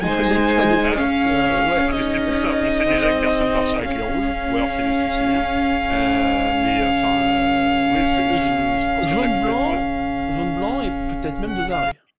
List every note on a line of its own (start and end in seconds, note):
0.00 0.97 G#3
0.00 0.94 D#4
0.00 0.98 C5
0.00 0.95 G#5
0.94 1.90 C#4
0.94 2.86 C#4
0.94 11.91 G#4
0.94 1.91 F5
1.91 3.82 D#4
1.91 3.82 D#5
2.86 3.81 C4
3.82 6.68 C#4
3.82 11.91 C#4
3.82 11.44 F5
6.68 11.91 C#3
11.46 11.70 F#5
11.71 11.91 F5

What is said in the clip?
on voit l'état des Ah. softs, euh, ouais. Ah, mais c'est pour ça, on sait déjà que personne partira avec les rouges, ou alors c'est des suicidaires. Mais enfin, oui, c'est- je, je pense que Jaune blanc. raison. Jaune blanc et peut-être même deux arrêts.